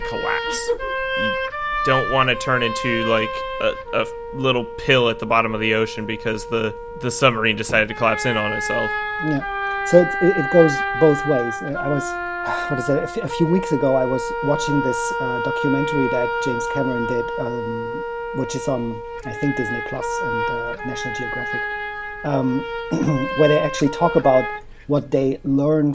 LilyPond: \new Staff \with { instrumentName = "oboe" } { \time 4/4 \tempo 4 = 78 ais'4 c''4 d''4 c''4~ | c''4 ais'2.~ | ais'2~ ais'16 gis'4.~ gis'16~ | gis'16 g'2. f'8.~ |
f'4~ f'16 ais'2~ ais'8.~ | ais'1~ | ais'4 gis'4 ais'4 gis'4~ | gis'4 ais'4 c''4 ais'8 gis'8 | }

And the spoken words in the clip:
collapse. you don't want to turn into like a, a little pill at the bottom of the ocean because the the submarine decided to collapse in on itself. Yeah. So it, it goes both ways. I was, what is it? A few weeks ago, I was watching this uh, documentary that James Cameron did, um, which is on I think Disney Plus and uh, National Geographic, um, where they actually talk about what they learn